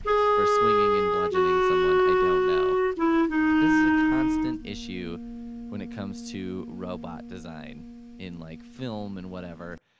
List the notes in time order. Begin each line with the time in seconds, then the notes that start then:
0.04 G#4
1.31 F#4
2.96 E4
3.28 D#4
4.57 A#3